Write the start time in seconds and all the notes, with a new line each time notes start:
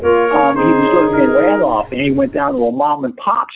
0.00 A#3 F4 A#4 C#5
0.30 D#4
0.41 C#4
0.53 C4 D#4 G#4 C5
0.83 C#4
1.12 D#4 A#4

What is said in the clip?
um, he was living in Randolph, and he went down to a mom and pop